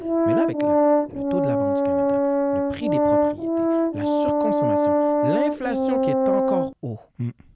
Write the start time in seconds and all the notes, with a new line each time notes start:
0.00 E4
0.52 D4
1.12 C#4
2.80 D4
3.37 E4
3.92 D4
5.61 C4